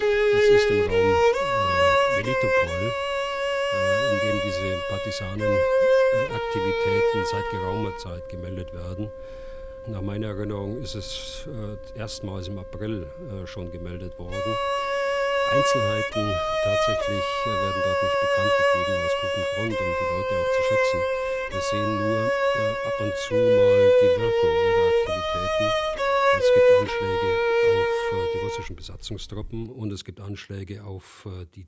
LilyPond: \new Staff \with { instrumentName = "violin" } { \time 4/4 \tempo 4 = 67 gis'4 ais'8 cis''4 c''8 cis''4~ | cis''2 c''4 ais'4~ | ais'4 c''2.~ | c''1 |
cis''2 dis''4 cis''4~ | cis''2 c''2 | cis''2 b'4 ais'4 | dis''4 cis''8 b'8 ais'2 | }